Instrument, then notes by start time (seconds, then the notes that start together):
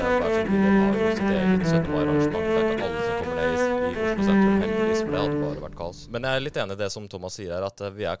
cello
0.00 B3
0.22 A3
0.47 G3
0.93 A3
1.19 G3
1.37 F#3
1.62 E3
1.86 D3
2.32 A3
2.80 A#3
3.24 B3
3.94 A3
4.16 G3
4.61 A3
5.06 D3